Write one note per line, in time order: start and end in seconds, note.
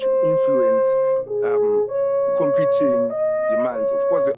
0.00 1.24 C5
1.26 1.88 G#4
1.88 3.10 C#5
3.10 3.71 D#5
3.72 4.34 C#5